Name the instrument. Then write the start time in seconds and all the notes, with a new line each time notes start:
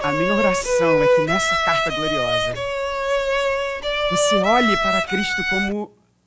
violin
0.00 C#5
0.64 B4
1.27 E5
1.89 D#5
2.55 C#5
3.82 D5
4.43 E5
5.07 F#5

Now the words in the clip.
a minha oração é que nessa carta gloriosa, você olhe para Cristo como